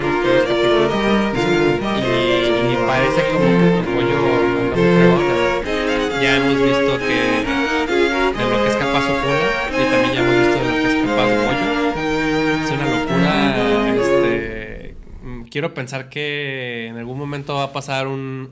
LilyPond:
<<
  \new Staff \with { instrumentName = "violin" } { \time 4/4 \tempo 4 = 133 ais'8 c''8 d''4 dis''4 f''4 | dis''4 d''4 c''2~ | c''8 ais'2 c''4 cis''8~ | cis''8 dis''8 f''16 fis''16 f''4 cis''4 gis''8~ |
gis''8 fis''4 f''4 dis''4 f''8~ | f''8 g''4 gis''4 f''4 g''8~ | g''8 f''2 g''4.~ | g''8 f''8 e''4 dis''4 cis''4 | }
  \new Staff \with { instrumentName = "violin" } { \time 4/4 f'4 ais'2.~ | ais'8 c''4 ais'2 a'8~ | a'8 f'2 a'4 ais'8~ | ais'8 gis'2.~ gis'8~ |
gis'8 ais'4 gis'8 ais'8 c''4 cis''8~ | cis''4. c''4 ais'4.~ | ais'8 c''4 ais'2~ ais'8~ | ais'2 gis'2 | }
  \new Staff \with { instrumentName = "viola" } { \time 4/4 d'8 dis'8 f'4 g'4 f'4 | g'8 f'2 g'8 dis'8 c'8 | f'16 dis'16 cis'2 f'4.~ | f'8 dis'4 cis'2 dis'8~ |
dis'8 cis'8 dis'8 f'8 fis'8 gis'4.~ | gis'8 ais'4 dis'4 f'4 dis'8~ | dis'4. d'4 dis'4.~ | dis'4 cis'4 c'4 f'4 | }
  \new Staff \with { instrumentName = "cello" } { \time 4/4 ais4. a8 g4 d4 | g8 a8 ais4. dis4 f8~ | f8 ais,2 f4 ais8~ | ais8 c'4 cis'2 c'8~ |
c'8 ais4 cis'4 gis4 cis'8~ | cis'8 ais4 c'4 d'4 dis'8~ | dis'8 gis4 ais4 dis4.~ | dis4 f8 g8 gis4 cis4 | }
>>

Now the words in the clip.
en los primeros El capítulos. primer- Y, parece como que pues Goyo anda muy fregona. Ya hemos visto que de lo que es capaz Sukuna y también ya hemos visto de lo que es capaz Goyo. Es una locura, este, mm, quiero pensar que en algún momento va a pasar un,